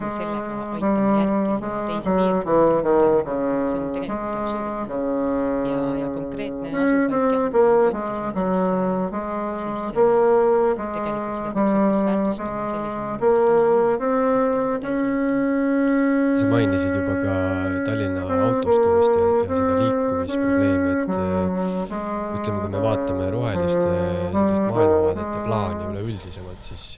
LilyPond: \new Staff \with { instrumentName = "bassoon" } { \time 4/4 \tempo 4 = 74 gis4 g4 gis8 fis8 e8 dis8 | cis4 gis4 cis2~ | cis16 cis'8 c'8 ais8 gis8 fis4 gis8.~ | gis16 ais4 gis4 g4 gis8.~ |
gis16 ais4 c'4 cis'4.~ cis'16~ | cis'2~ cis'8 c'8 ais4 | c'4 cis'4 fis4 gis4 | cis4 f4 g8 dis8 gis4 | }